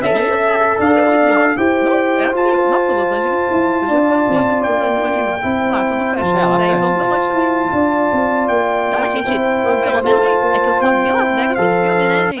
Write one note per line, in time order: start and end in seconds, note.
0.00 0.77 C#4
0.00 1.57 A4
0.00 0.78 E5
0.78 1.56 D4
0.78 1.55 D5
0.78 1.57 F5
1.57 2.32 E4
1.57 2.31 G4
1.57 3.87 C5
1.57 2.33 G5
2.31 5.38 F4
2.31 3.47 F4
2.31 4.62 A5
3.50 3.88 E4
3.87 4.26 D4
3.87 5.41 D5
4.27 4.66 C4
4.62 5.43 A#3
4.62 6.16 G5
5.41 6.20 C4
5.41 6.17 E4
5.41 7.73 C5
6.17 6.95 F3
6.17 9.24 F4
6.17 8.47 A5
6.95 7.32 F4
7.32 7.70 E4
7.72 8.10 D4
7.72 9.25 D5
8.12 8.48 C4
8.47 9.25 A#3
8.47 10.01 G5
9.25 9.63 C4
9.25 10.02 E4
9.25 12.31 C5
9.63 10.02 A#3
10.02 10.41 A3
10.02 11.18 F4
10.02 10.81 A5
10.41 10.80 A#3
10.80 11.57 C4
10.80 11.55 G5
11.19 11.57 E4
11.55 12.31 F3
11.55 12.31 A4
11.55 12.31 F5